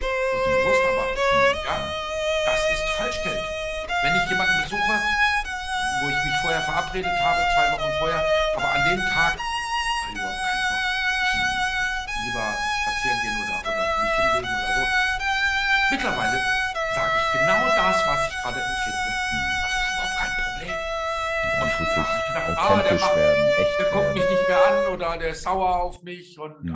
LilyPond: \new Staff \with { instrumentName = "violin" } { \time 4/4 \tempo 4 = 77 c''4. cis''8 dis''2~ | dis''4 f''8 fis''8 gis''4 fis''4~ | fis''4 f''4 dis''4 f''8 fis''8 | ais''4 fis''2~ fis''8 gis''8~ |
gis''4. e''4 fis''4 g''8~ | g''8 fis''4 e''2 fis''8~ | fis''2~ fis''8 e''4.~ | e''4 d''2 cis''4 | }